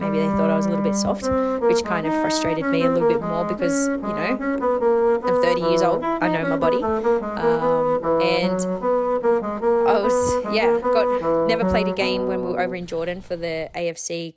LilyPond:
\new Staff \with { instrumentName = "bassoon" } { \time 4/4 \tempo 4 = 150 g2. c'4 | ais8 gis8 dis'4. cis'8 c'8 ais8 | gis4 cis'4 gis4 cis'8 b8 | ais4 b4 e4 e'8 dis'8 |
cis'8 b8 a8 ais8 gis8 ais8 b4 | e4 fis4 b4 ais8 gis8 | ais4 b4 gis8 ais8 b4 | e4 fis4 b,2 | }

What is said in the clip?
maybe they thought I was a little bit soft, which kind of frustrated me a little bit more because, you know, I'm 30 years old. I know my body. Um, and I was yeah got never played a game when we were over in Jordan for the AFC